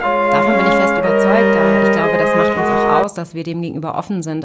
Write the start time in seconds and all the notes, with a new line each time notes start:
0.00 G#3 F4 C#5 F5
0.51 C#4
1.02 G3 A#4 D#5
2.01 G#3 G#4 C5
2.56 F#4 A#4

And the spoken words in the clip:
davon bin ich fest überzeugt. Da ich glaube, das macht uns auch aus, dass wir dem gegenüber offen sind.